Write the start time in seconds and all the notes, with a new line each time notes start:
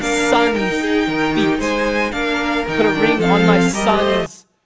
0.00 A#3 D4 A#4 F5
0.53 D#4 G5
0.81 G#4
1.07 D#3 A#4
1.34 G4
1.58 G#3 C5 G#5
2.11 A#3 D4 A#4 F5
2.67 D#3 D#4 G5
2.93 D4
3.17 F3 C4 A4 F5
3.72 G3 G4 A#4 D#5
3.96 A3 C5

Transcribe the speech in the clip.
son's feet, put a ring on my son's